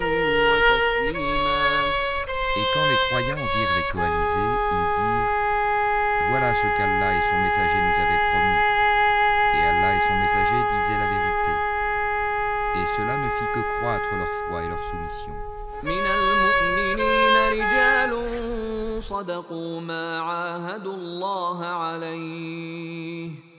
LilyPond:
\new Staff \with { instrumentName = "oboe" } { \time 4/4 \tempo 4 = 106 ais'2 cis''2 | c''2 cis''4 gis'4~ | gis'1~ | gis'1~ |
gis'1~ | gis'1~ | gis'1 | cis''2 c''4 gis'4 | }